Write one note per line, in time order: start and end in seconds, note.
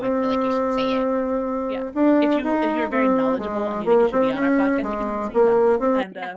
0.00 1.92 C4
1.94 2.42 D4
2.43 2.90 D#4
2.90 3.38 C4
3.38 3.84 G#3
3.84 4.08 A#3
4.11 4.33 C4
4.33 4.81 C#4
4.82 5.30 G#3
5.33 5.79 A#3
5.79 6.03 C4